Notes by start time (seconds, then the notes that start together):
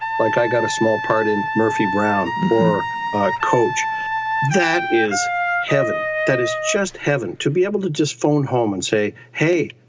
0.00 A5
2.25 A#5
3.40 A5
4.50 G5
5.09 F5
5.68 D#5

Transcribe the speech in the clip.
like I got a small part in Murphy Brown or uh, Coach. That is heaven. That is just heaven to be able to just phone home and say, "Hey,